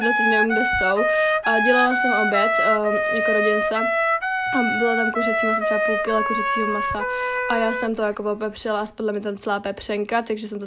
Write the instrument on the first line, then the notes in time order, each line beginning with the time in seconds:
trumpet
0.00 G#5
0.48 F#5
0.96 D#5
1.42 G#5
1.90 F#5
2.33 E5
2.83 D#5
3.73 E5
4.21 F#5
5.14 E5
5.60 D#5
6.06 C#5
6.99 B4